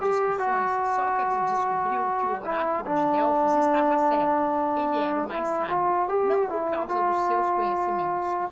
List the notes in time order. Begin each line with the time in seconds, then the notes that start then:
0.00 G4
0.38 F#4
2.44 E4
2.85 D4
5.29 E4
5.69 F4
6.08 G4
6.49 E4
6.88 F4